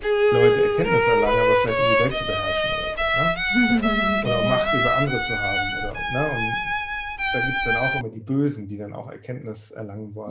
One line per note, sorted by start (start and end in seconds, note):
0.02 0.84 G#4
0.84 1.25 A#4
1.25 1.67 B4
1.67 2.09 C#5
2.10 2.95 D#5
2.97 3.36 E5
3.36 3.78 F#5
3.82 4.24 E5
4.25 4.65 D#5
4.65 5.06 E5
5.06 5.91 F#5
5.94 7.17 G#5
7.17 8.01 G5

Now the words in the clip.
Leute Erkenntnis erlangen, aber vielleicht um die Welt zu beherrschen oder so, ne? Oder, oder ja. Macht über andere zu haben. Oder, ne? Und da gibt es dann auch immer die Bösen, die dann auch Erkenntnis erlangen wollen.